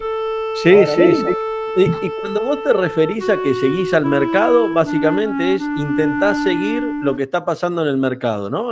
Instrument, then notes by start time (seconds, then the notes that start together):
clarinet
0.00 A4
3.18 F#4
4.00 E4
4.83 D4
5.22 C#4
5.57 D4